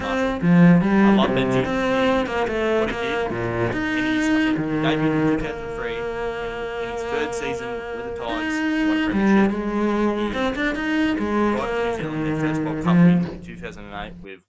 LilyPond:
\new Staff \with { instrumentName = "cello" } { \time 4/4 \tempo 4 = 145 c'4 f4 g4 c4 | c'4. ais8 a4 ais4 | ais,4 dis'2 dis4~ | dis4 ais2.~ |
ais1 | dis'2 g4 gis4~ | gis4 c'8 d'8 dis'4 gis4 | ais4 dis2 f4 | }